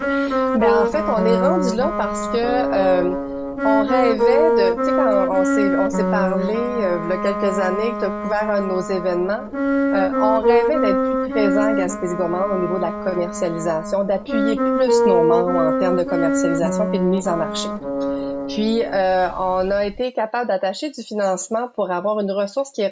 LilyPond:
\new Staff \with { instrumentName = "bassoon" } { \time 4/4 \tempo 4 = 101 cis'8 c'8 ais8 gis8 fis4 gis4 | cis2 cis'8 c'8 ais4 | c'4 cis'4 fis4 gis4~ | gis1 |
cis'4 c'8 ais8 c'4 cis'4 | gis1 | cis'8 c'8 ais4 c'4 cis'4 | fis4 gis4 cis2 | }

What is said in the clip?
Ben en fait, on est rendu là parce que on rêvait de, tu sais, quand on s'est, on s'est parlé euh, il y a quelques années, tu as couvert un de nos événements, euh, on rêvait d'être plus présent à Gaspésie Gourmande au niveau de la commercialisation, d'appuyer plus nos membres en termes de commercialisation puis de mise en marché. Puis, euh, on a été capable d'attacher du financement pour avoir une ressource qui est